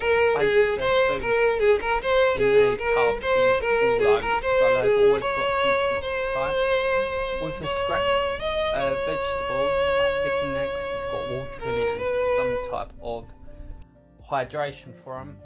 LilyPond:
\new Staff \with { instrumentName = "violin" } { \time 4/4 \tempo 4 = 150 ais'4 gis'4 c''4 ais'4 | gis'8 ais'8 c''4 gis'4 ais'4 | c''4 ais'4 gis'8 ais'8 c''4 | gis'4 cis''2 c''4~ |
c''2. cis''4~ | cis''4 dis''4 cis''2~ | cis''1~ | cis''4 ais'4 b'2 | }